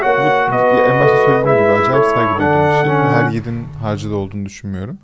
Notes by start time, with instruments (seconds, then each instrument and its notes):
0.00 tuba A#3, trombone F#4, horn C#5, trumpet F#5
0.49 tuba B3, horn B4, trumpet D#5
1.00 tuba A3
1.42 tuba G#3, trombone E4, trumpet E5
1.91 tuba A3, horn A4, trumpet C#5
2.37 tuba D3, trombone D4, trumpet F#5
2.86 trombone C#4